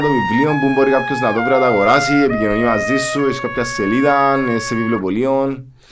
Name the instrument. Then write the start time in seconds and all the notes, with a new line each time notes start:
trumpet
0.00 A#5
0.47 G#5
1.36 F5
2.29 D#5
3.18 C#5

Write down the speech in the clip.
το βιβλίο που μπορεί κάποιος να το βρει να το αγοράσει, επικοινωνεί μαζί σου, έχεις κάποια σελίδα, σε βιβλιοπολίων.